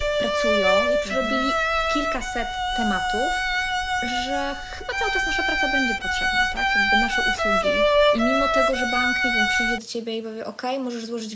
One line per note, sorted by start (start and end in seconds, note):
0.00 1.07 D5
1.09 2.18 E5
2.20 4.91 F#5
4.91 6.00 G5
6.00 6.55 F#5
6.56 7.09 G5
7.09 7.36 F#5
7.38 7.63 E5
7.63 8.17 D5
8.18 8.72 E5
8.72 9.78 F#5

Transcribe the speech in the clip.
pracują i przerobili mhm. kilkaset tematów, że chyba cały czas nasza praca będzie potrzebna, tak? Jakby nasze usługi. I mimo tego, że bank, nie wiem, przyjdzie do ciebie i powie, ok, możesz złożyć